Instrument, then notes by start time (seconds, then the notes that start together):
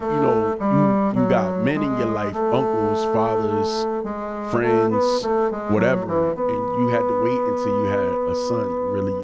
bassoon
0.00 A3
0.59 G3
1.14 F#3
1.74 G#3
2.32 A3
4.03 G#3
4.61 A3
4.90 B3
5.22 A3
5.50 G#3
5.76 F#3
6.07 E3
6.34 B3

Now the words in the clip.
you know you you got men in your life uncles fathers friends whatever and you had to wait until you had a son really